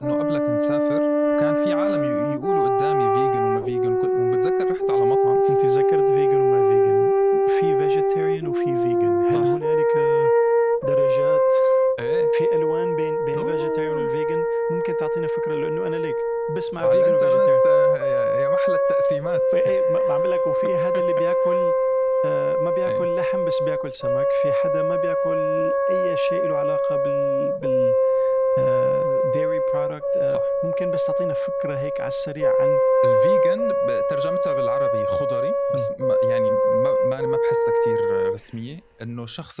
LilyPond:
\new Staff \with { instrumentName = "horn" } { \time 4/4 \tempo 4 = 50 d'2 g'4 fis'4 | g'2. f'4 | ais'4 c''4 ais'2~ | ais'2 c''4 cis''4 |
c''1 | cis''2. c''4~ | c''4 cis''2 c''4 | cis''2 c''4 ais'4 | }